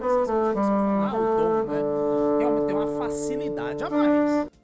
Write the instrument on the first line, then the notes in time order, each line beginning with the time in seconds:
bassoon
0.00 B3
0.26 A3
0.54 G3
1.10 A3
1.65 D3
3.89 D4